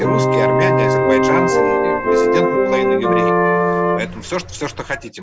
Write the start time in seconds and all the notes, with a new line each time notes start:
0.00 C3 D#4 G4 C5
1.04 C4
1.50 A#3 D4
2.02 A3 C4 F4
2.53 G3 G4
3.02 F3 F4 A4 D5